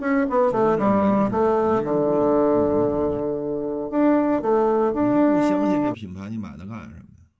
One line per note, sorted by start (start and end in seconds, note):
0.00 0.26 C#4
0.29 0.51 B3
0.51 0.77 A3
0.78 1.30 G3
1.30 1.82 A3
1.83 3.90 D3
3.90 4.42 D4
4.42 4.93 A3
4.93 5.94 D4